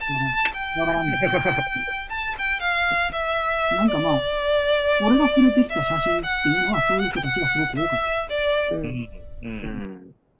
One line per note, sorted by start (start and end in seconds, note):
0.00 0.52 A5
0.53 2.08 G5
2.09 2.35 A5
2.38 2.60 G5
2.60 3.11 F5
3.12 3.87 E5
3.87 5.68 D5
5.69 6.21 E5
6.23 6.73 F#5
6.73 6.99 E5
6.99 7.12 F#5
7.16 7.23 G5
7.23 7.75 F#5
7.76 8.28 E5
8.29 8.81 D5